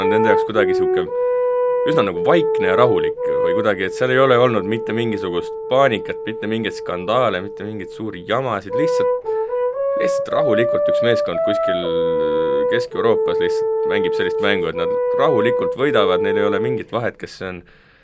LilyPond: \new Staff \with { instrumentName = "horn" } { \time 4/4 \tempo 4 = 114 a'4 fis'4 b'2 | a'2 b'4 a'4~ | a'1~ | a'1~ |
a'8 b'4 a'8 b'8 cis''4 d''8~ | d''4. e''4 b'4.~ | b'8 a'2.~ a'8 | b'2 a'2 | }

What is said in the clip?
olnud nende jaoks kuidagi niisugune üsna nagu vaikne ja rahulik või kuidagi, et seal ei ole olnud mitte mingisugust paanikat, mitte mingeid skandaale, mitte mingeid suuri jamasid, lihtsalt lihtsalt rahulikult üks meeskond kuskil Kesk-Euroopas lihtsalt mängib sellist mängu, et nad rahulikult võidavad, neil ei ole mingit vahet, kes on,